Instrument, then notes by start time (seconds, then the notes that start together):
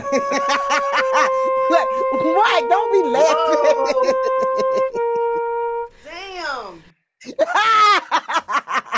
saxophone
0.00 C#5
0.96 C5
2.45 A#4
3.94 C5
4.91 A#4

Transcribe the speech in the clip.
like, what? Don't be laughing. Damn.